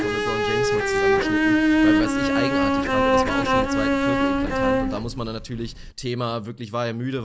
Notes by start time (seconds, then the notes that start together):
0.00 G#4
0.79 G4
1.22 D#4
2.03 C#4
2.86 C4
3.29 C#4
3.46 C4
3.64 C#4
4.50 C4